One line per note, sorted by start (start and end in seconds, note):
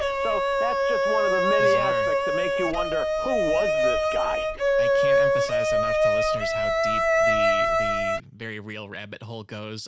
0.00 2.73 C#5
2.73 4.55 D#5
4.58 5.48 C#5
5.48 6.39 D#5
6.39 8.20 E5